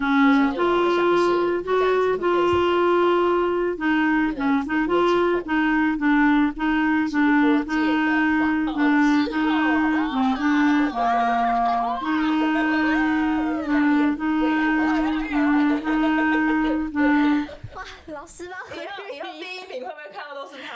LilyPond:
\new Staff \with { instrumentName = "clarinet" } { \time 4/4 \tempo 4 = 110 cis'4 f'2 fis'4 | f'2. dis'4 | cis'8 dis'8 f'4 dis'4 d'4 | dis'4 d'4 dis'2 |
d'4 dis'4. c'8 d'4 | ais2 dis'2~ | dis'4 d'4 dis'2 | d'4 dis'2 d'4 | }